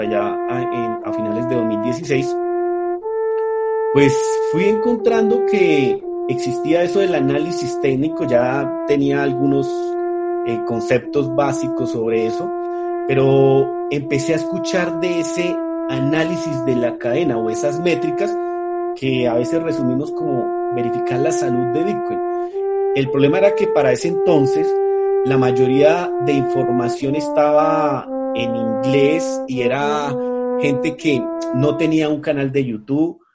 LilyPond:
\new Staff \with { instrumentName = "horn" } { \time 4/4 \tempo 4 = 60 f'4 e'4 f'4 a'4~ | a'4 g'4 f'2 | e'4 f'2 e'4 | f'2 e'2~ |
e'4 f'2 e'4 | f'2~ f'8 g'8 a'4 | g'2 f'4 d'4 | c'4. b16 a16 b4 e'4 | }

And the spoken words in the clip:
allá a, a finales de 2016, pues fui encontrando que existía eso del análisis técnico, ya tenía algunos eh, conceptos básicos sobre eso, pero empecé a escuchar de ese análisis de la cadena o esas métricas que a veces resumimos como verificar la salud de Bitcoin. El problema era que para ese entonces la mayoría de información estaba en inglés y era gente que no tenía un canal de YouTube,